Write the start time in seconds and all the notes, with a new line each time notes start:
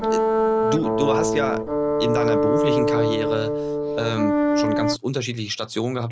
0.00 A3
0.80 A2
1.65 D3
4.15 D4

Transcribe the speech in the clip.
du, du hast ja in deiner beruflichen Karriere ähm, schon ganz unterschiedliche Stationen gehabt.